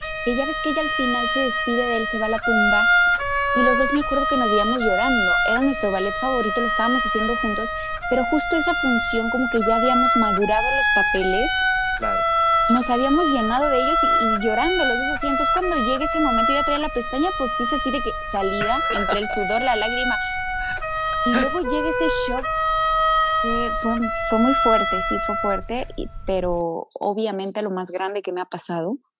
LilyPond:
\new Staff \with { instrumentName = "oboe" } { \time 4/4 \tempo 4 = 75 dis''2. f''4 | cis''4 dis''4 f''4 dis''4~ | dis''2 f''2 | e''4 gis''4 fis''4 e''4 |
dis''4 e''4 fis''4 e''8 dis''8 | e''4 dis''2 e''4 | fis''2 dis''4 b'4 | dis''2 e''2 | }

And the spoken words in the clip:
que ya ves que ella al final se despide de él, se va a la tumba. Y los dos me acuerdo que nos veíamos llorando. Era nuestro ballet favorito, lo estábamos haciendo juntos, pero justo esa función, como que ya habíamos madurado los papeles. Claro nos habíamos llenado de ellos y, llorando los dos así. Entonces, cuando llegue ese momento, yo ya traía la pestaña postiza así de que salía entre el sudor, la lágrima. Y luego llega ese shock. Fue, fue, fue muy fuerte, sí, fue fuerte, pero obviamente lo más grande que me ha pasado.